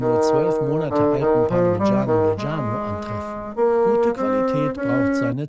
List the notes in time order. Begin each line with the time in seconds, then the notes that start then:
0.00 D#3
0.89 D3
1.19 D#3
1.49 F3
1.78 G3
2.05 D#3
2.36 G#3
3.55 A#3
4.15 C4
4.75 C#4